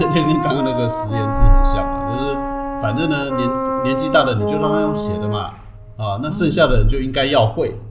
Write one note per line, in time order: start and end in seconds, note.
0.00 0.55 F4
0.55 1.08 D#4
1.08 3.26 C#4
3.26 4.35 C4
4.35 5.44 G#3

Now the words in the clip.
就跟刚刚那个十连字很像嘛，就是反正呢年年纪大的你就让他用写的嘛，啊，那剩下的人就应该要会，